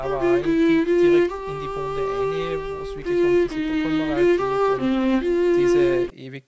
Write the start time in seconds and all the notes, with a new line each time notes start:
0.02 G4
0.20 F4
0.45 E4
0.86 F4
1.28 G4
3.05 F4
3.50 D#4
4.16 F4
4.38 G4
4.78 C4
5.21 F4